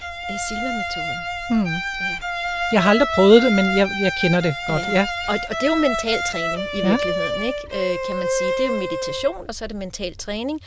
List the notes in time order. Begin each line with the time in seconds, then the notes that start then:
0.00 F5
1.64 G5
2.21 F5
2.76 E5
3.30 F5
3.84 G5
4.39 F5
5.50 E5
6.06 F5
6.33 E5
6.56 D5
7.70 C5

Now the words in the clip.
øh, Silva-metoden. Mm. Ja. Jeg har aldrig prøvet det, men jeg, jeg kender det godt. Ja. ja. Og, og det er jo mental træning i ja. virkeligheden, ikke? Øh, kan man sige. Det er jo meditation, og så er det mental træning.